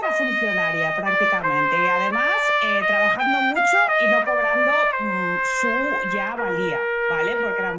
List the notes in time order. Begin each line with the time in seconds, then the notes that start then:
0.02 D#5
1.04 D5
1.42 C5
2.11 D5
2.81 D#5
3.18 G5
3.55 F5
3.88 D#5
4.25 D5
4.92 C5
6.37 A#4